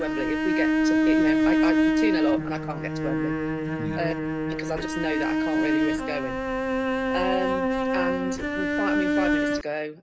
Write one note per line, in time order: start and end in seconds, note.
0.00 2.37 D#4
2.37 4.77 D#3
4.80 5.98 D#4
5.98 8.38 C4
8.39 9.59 D4